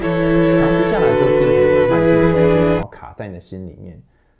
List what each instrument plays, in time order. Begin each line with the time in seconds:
0.00 cello E3, viola E4, violin A4 C#5
0.95 cello D3, viola F#4, violin B4
1.88 cello E3, viola E4, violin G#4
2.34 viola D4